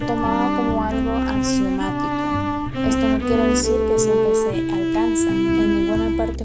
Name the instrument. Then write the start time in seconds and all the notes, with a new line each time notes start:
viola
0.00 D4
0.90 C4
1.79 D4
2.74 C4
3.20 B3
3.63 A3
4.52 E4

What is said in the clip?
tomaba como algo axiomático. Esto no quiere decir que siempre se alcanza. En ninguna parte